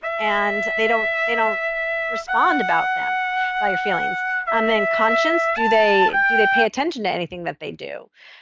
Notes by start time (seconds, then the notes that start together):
0.03 E5
2.27 F#5
4.46 E5
5.55 A5
6.12 G5